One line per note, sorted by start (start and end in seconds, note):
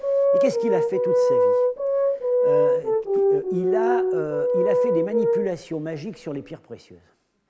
0.00 0.52 C#5
0.52 0.91 A#4
0.91 1.75 B4
1.76 2.18 C#5
2.20 2.83 B4
2.83 3.04 A4
3.05 3.42 G4
3.42 4.26 F#4
4.29 5.10 B4
5.10 5.52 A#4